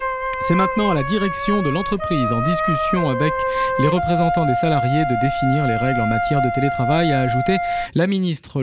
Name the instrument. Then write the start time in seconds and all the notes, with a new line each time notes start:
flute
0.00 C5
0.96 C#5
1.98 D#5
2.95 C5
3.94 F5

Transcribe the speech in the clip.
C'est maintenant à la direction de l'entreprise, en discussion avec les représentants des salariés, de définir les règles en matière de télétravail, a ajouté la ministre.